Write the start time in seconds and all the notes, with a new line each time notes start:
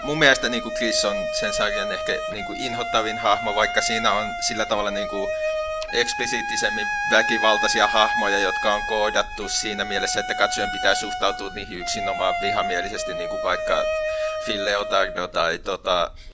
0.00 D#5
2.36 F5
4.73 D#5
5.88 G#5
9.41 F#5
11.79 F5
12.95 D#5